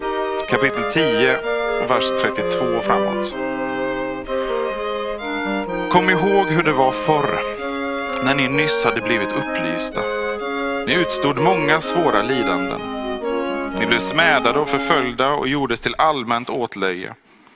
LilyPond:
<<
  \new Staff \with { instrumentName = "violin" } { \time 4/4 \tempo 4 = 127 dis''4. f''8 g''4 f''4 | dis''4 d''2 c''4~ | c''4 dis''2 f''4 | g''2 dis''2 |
f''2 g''4 gis''4~ | gis''4 fis''4 f''4 dis''4 | cis''4 dis''4 f''4 dis''4 | cis''4 dis''2 f''4 | }
  \new Staff \with { instrumentName = "saxophone" } { \time 4/4 ais'4 c''8 d''8 dis''4 d''4 | c''2 b'4 g'4~ | g'4 c''2 ais'4~ | ais'2 c''2 |
cis''2. c''4 | dis''4 c''4 cis''4 c''4 | ais'4 gis'2~ gis'8 fis'8 | f'4 ais'4 gis'2 | }
  \new Staff \with { instrumentName = "clarinet" } { \time 4/4 g'4 gis'4 ais'4. gis'8 | g'4 gis'4 g'8 f'8 dis'4~ | dis'4 g'4 gis'4 d'4 | dis'2. gis'4~ |
gis'2 ais'4 dis'4~ | dis'4 gis'2~ gis'8 fis'8 | f'4 dis'4 cis'4 c'4 | cis'2 c'4 cis'4 | }
  \new Staff \with { instrumentName = "bassoon" } { \time 4/4 dis'4 gis4 dis4 ais4 | c'4 f4 g4 c4~ | c4 c'8 ais8 gis4. g8 | f8 dis4. gis2 |
cis'4 c'4 ais4 gis4 | c'4 gis4 cis'4 gis4 | ais4 c'4 cis'4 gis4 | ais8 gis8 fis4 gis4 cis4 | }
>>